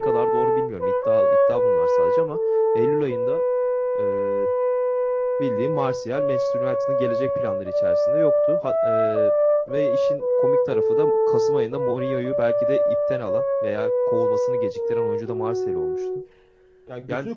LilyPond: \new Staff \with { instrumentName = "horn" } { \time 4/4 \tempo 4 = 118 a'4. b'8 cis''4 b'4~ | b'8 a'4. b'2~ | b'1 | cis''2. d''4~ |
d''4 e''4 d''4 cis''4 | b'4 a'2 b'8 cis''8 | d''2 cis''4 b'4~ | b'4 ais'4 fis'2 | }